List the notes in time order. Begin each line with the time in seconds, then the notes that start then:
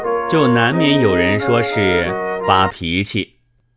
0.00 A#3 F4 A#4 C#5
0.70 C4 D#4 G#4 D#5
1.37 C#4 F5
1.70 D#4
2.03 F#3 F#4 A#4 D#5
2.39 F4 A#5